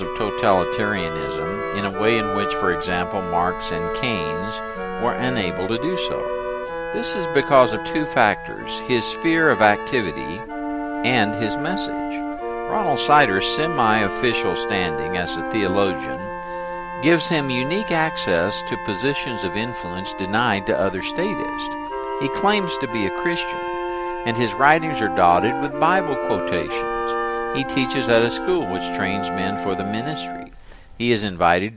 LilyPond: <<
  \new Staff \with { instrumentName = "flute" } { \time 4/4 \tempo 4 = 63 d''4 e''4 fis''4 e''4~ | e''4 fis''8 e''8 d''4 gis''4~ | gis''4 a''2 f''4~ | f''2. g''4~ |
g''4 a''2.~ | a''2 ais''2 | a''2 g''4 d''4 | g''2 f''2 | }
  \new Staff \with { instrumentName = "oboe" } { \time 4/4 b'4. cis''8 d''4 cis''4~ | cis''2 b'2~ | b'4 cis''2 a'4~ | a'4 d''2. |
c''1~ | c''2 d''4 c''4~ | c''2~ c''8 ais'8 a'4 | d''4 c''8 ais'8 a'2 | }
  \new Staff \with { instrumentName = "clarinet" } { \time 4/4 fis'4 g'4 a'2~ | a'4 ais'4 fis'4 e'4~ | e'2. d'4~ | d'4 f'2. |
e'4 f'2.~ | f'2. g'4 | f'2 e'4 f'4~ | f'4 e'4 c'2 | }
  \new Staff \with { instrumentName = "bassoon" } { \time 4/4 b4 e4 d4 a4~ | a4 fis4 b4 e4~ | e4 a2 d'4~ | d'4 ais4. a8 ais4 |
c'4 f2. | f'4 dis'4 d'4 e'4 | f'2 c'8 cis'8 d'8 c'8 | ais4 c'4 f2 | }
>>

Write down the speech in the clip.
of totalitarianism in a way in which, for example, Marx and Keynes were unable to do so. This is because of two factors his sphere of activity and his message. Ronald Sider's semi official standing as a theologian gives him unique access to positions of influence denied to other statists. He claims to be a Christian, and his writings are dotted with Bible quotations. He teaches at a school which trains men for the ministry. He is invited